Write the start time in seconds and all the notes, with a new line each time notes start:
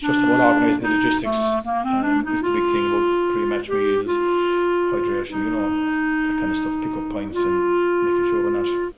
0.01 D4
0.81 D#4
1.22 A3
1.64 A#3
1.83 C4
2.02 D4
2.23 D#4
2.42 F4
3.67 G4
4.04 F4
5.29 D#4
7.32 F4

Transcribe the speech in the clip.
just about organising the logistics. Um, is the big thing about pre-match meals, hydration. You know, that kind of stuff. Pick up points and making sure we're not